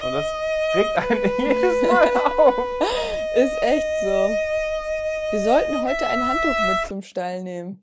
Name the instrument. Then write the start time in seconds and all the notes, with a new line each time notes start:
violin
0.00 D#5
1.00 B4
2.93 D#5
5.87 E5